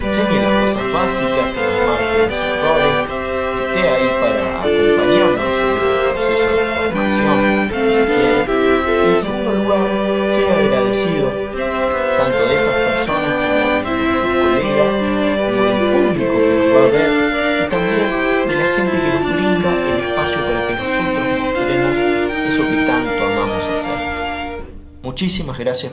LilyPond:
<<
  \new Staff \with { instrumentName = "violin" } { \time 4/4 \tempo 4 = 78 d''4 e''4 f''4 g''4 | e''2 d''4 e''4 | f''4 g''4 f''4 e''4 | d''2. e''4 |
f''4 g''4 e''4 d''4~ | d''4 c''4 f''4 g''4 | a''2 g''2 | f''4 g''4 f''8 dis''8 f''4 | }
  \new Staff \with { instrumentName = "violin" } { \time 4/4 b'4 c''2 d''4 | c''2 a'8 b'8 c''4~ | c''4 b'4 a'4 g'8 a'8 | b'2. c''4~ |
c''4 d''4 c''2 | b'4 a'4. d''8 c''4~ | c''4 d''2 c''4~ | c''8 ais'2.~ ais'8 | }
  \new Staff \with { instrumentName = "viola" } { \time 4/4 g'2 a'4 g'4~ | g'2 f'4 g'4 | a'4 d'4 c'8 d'8 e'8 f'8 | g'1 |
a'4 d'4 e'8 f'8 g'8 d'8 | g'8 f'8 e'4 d'8 ais'8 a'8 g'8 | f'2. dis'4 | f'4 dis'4 d'2 | }
  \new Staff \with { instrumentName = "cello" } { \time 4/4 g4 c'4 b8 a8 b4 | c'2 d'4 c'8 ais8 | a4 g4 a8 b8 c'4 | g2. c'8 b8 |
a4 b4 c'4 g4~ | g4 a4 d'4 e'4 | f'8 e'8 d'8 c'8 ais4 c'4 | d'4 dis'4 ais2 | }
>>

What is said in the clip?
enseñe las cosas básicas, que nos marque los errores, que esté ahí para acompañarnos en ese proceso de formación, si se quiere. Y en segundo lugar, ser agradecido tanto de esas personas como de nuestros colegas, como del público que nos va a ver y también de la gente que nos brinda el espacio para que nosotros mostremos eso que tanto amamos hacer. Muchísimas gracias